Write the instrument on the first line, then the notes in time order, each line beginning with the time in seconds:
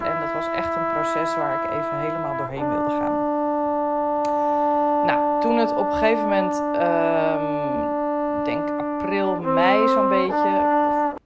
trombone
0.00 E4
2.59 D4
9.43 C4
10.30 D4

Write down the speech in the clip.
En dat was echt een proces waar ik even helemaal doorheen wilde gaan. Nou, toen het op een gegeven moment, um, denk april, mei zo'n beetje, of